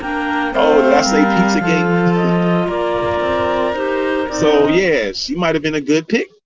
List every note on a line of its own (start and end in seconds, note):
0.00 0.54 A#3
0.00 0.52 D4
0.00 0.53 A#4
0.00 0.53 G5
0.52 1.05 A3
0.52 1.59 C4
0.52 1.05 C5
0.52 2.14 F5
1.05 1.59 G3
1.05 1.58 A#4
1.60 2.67 F3
1.60 3.74 F4
1.60 2.66 A4
2.15 2.68 D#5
2.66 3.20 A#3
2.66 4.80 A#4
2.66 3.74 D5
3.20 3.73 C4
3.73 4.26 D#4
3.73 4.26 G4
3.73 4.27 C5
4.26 4.82 C4
4.26 4.79 D#4
4.26 4.52 D5
4.52 4.79 D#5